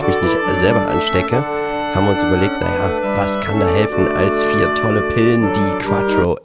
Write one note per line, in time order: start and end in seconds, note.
0.00 0.20 D3
0.00 0.21 F#4
0.00 2.58 A4
0.00 0.87 D5
0.20 0.42 E3
0.20 0.41 E4
0.41 0.65 F#3
0.41 1.06 D4
0.65 0.87 G3
0.87 1.29 A3
0.87 1.31 E5
1.08 1.27 C#4
1.27 2.14 D3
1.27 3.43 D4
1.27 3.02 F#5
2.14 2.36 D4
2.37 2.59 C#4
2.60 2.79 B3
2.60 3.46 B4
2.79 3.00 A3
3.02 3.45 G3
3.02 3.66 E5
3.46 3.89 A3
3.46 3.89 C#4
3.46 3.89 A4
3.66 5.82 D5
3.89 5.39 D3
3.89 5.38 A3
3.89 5.39 F#4
5.38 5.82 F#3
5.38 6.03 D4
5.38 5.83 A4
5.83 6.25 G3
5.83 6.25 G4
5.83 6.25 A#4
6.05 6.25 D#4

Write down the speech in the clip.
ich mich nicht selber anstecke, haben wir uns überlegt, naja, was kann da helfen als vier tolle Pillen, die Quattro